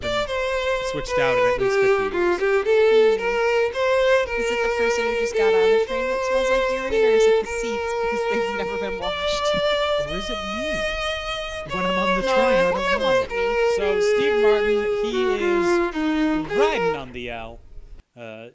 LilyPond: \new Staff \with { instrumentName = "violin" } { \time 4/4 \tempo 4 = 113 d''8 c''4. b'4 g'4 | f'8 g'8 a'4 ais'4 c''4 | ais'2 a'4 c''4~ | c''4 a'4 ais'2~ |
ais'4 d''2 dis''4~ | dis''2 cis''4 c''4 | cis''8 c''8 ais'4 gis'2~ | gis'8 fis'8 f'4 dis'4 gis'8 ais'8 | }